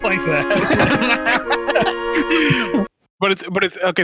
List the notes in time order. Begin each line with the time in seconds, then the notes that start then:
0.00 C#4 F4 G#4 C#5
0.70 C4 D#4 D#5
1.43 A#3 F4 A#4 C#5